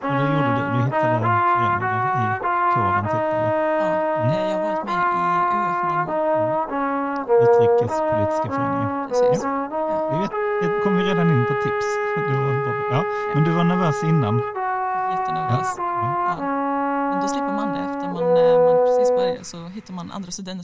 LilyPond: \new Staff \with { instrumentName = "trombone" } { \time 4/4 \tempo 4 = 99 cis'4. dis'8 f'4 fis'4 | f'4 dis'2. | f'2 dis'4 cis'4 | ais4 dis'4 cis'4 b8 cis'8 |
dis'4 gis'2.~ | gis'1 | fis'2 f'4 cis'4~ | cis'2 b2 | }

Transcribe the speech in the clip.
så det gjorde du, du hittade föreningar i kåren typ eller? Ja, Mm. eh, jag har varit med i UF Malmö. Mm. Ja. Utrikespolitiska föreningen. Precis. Det är ju ett, ett, kom vi redan in på tips. Det var bra. Ja. Ja. Men du var nervös innan? Jättenervös. Ja. Ja. Men då slipper man det efter man, eh, man precis börjar så hittar man andra studenter